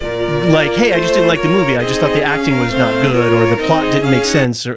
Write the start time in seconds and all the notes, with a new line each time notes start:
0.00 A#2 F4 A#4 D5
0.47 A#3
0.88 A3 C5
1.33 A#3 A#4 C#5
1.78 C4 D#4 G#4 D#5
2.23 C#4 F5
2.49 A#4
2.68 A3 C4 C5
3.11 A#3 F4 A#4 C#5
3.57 C4 D#4 D#5
3.79 G#4
4.01 C#4 F5
4.24 D#4 F#5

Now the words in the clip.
like, hey, I just didn't like the movie. I just thought the acting was not good or the plot didn't make sense or,